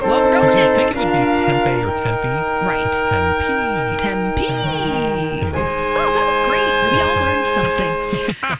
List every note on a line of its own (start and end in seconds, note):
0.00 0.92 C4
0.00 0.94 D#4
0.00 0.94 A4
0.00 0.92 C5
0.94 1.86 D4
0.94 1.85 F4
0.94 5.54 A#4
0.94 1.86 F5
1.85 8.31 D#4
1.85 4.63 D#4
1.85 5.52 G5
4.63 5.55 D#3
5.52 8.31 G#3
5.52 8.31 C5
5.52 8.29 G#5